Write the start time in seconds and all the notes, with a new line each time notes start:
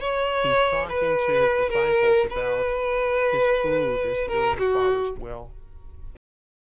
0.00 C#5
0.89 B4
1.69 A#4
2.30 B4
4.28 A#4
4.58 F#4